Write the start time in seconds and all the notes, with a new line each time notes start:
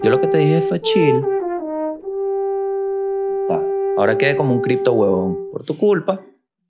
0.00 G4
0.82 A4
1.21 G4
1.40 F4
1.59 D#4
2.03 G4